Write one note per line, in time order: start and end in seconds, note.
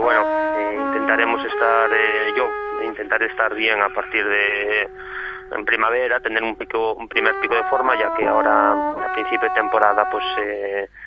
0.02 0.74 D#4
0.74 1.47 C#4
1.48 2.94 G#4
2.94 7.13 F#4
7.13 7.50 G4
7.52 7.85 F#4
7.85 8.22 E4
8.23 8.96 D4
8.97 10.44 F#4